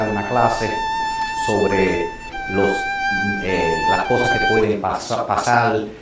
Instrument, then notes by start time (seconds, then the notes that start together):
violin
0.00 A5
2.32 G5
3.47 A5
4.04 G5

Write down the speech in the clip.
dar una clase sobre los, eh, las cosas que pueden pasa- pasar